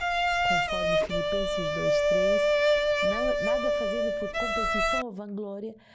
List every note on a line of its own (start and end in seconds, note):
0.00 0.67 F5
0.67 1.04 D#5
1.09 4.33 D5
4.33 5.02 E5